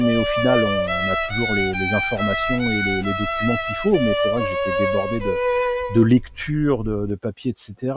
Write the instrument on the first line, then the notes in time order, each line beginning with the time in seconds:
violin
0.00 D5
0.87 E5
1.29 F#5
1.73 G5
2.18 E5
2.59 F#5
3.03 E5
3.93 D5
4.37 C#5
5.19 B4